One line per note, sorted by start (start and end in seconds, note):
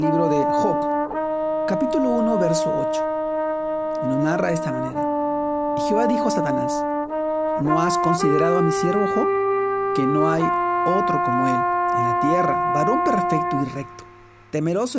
0.00 1.09 D4
1.12 4.92 D#4
4.92 7.08 D4
7.08 7.63 D#4
7.68 8.19 F4
8.19 10.37 G4
10.39 13.66 F4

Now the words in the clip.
libro de Job, capítulo 1, verso 8. Y nos narra de esta manera. Y Jehová dijo a Satanás, ¿no has considerado a mi siervo Job? Que no hay otro como él en la tierra, varón perfecto y recto temeroso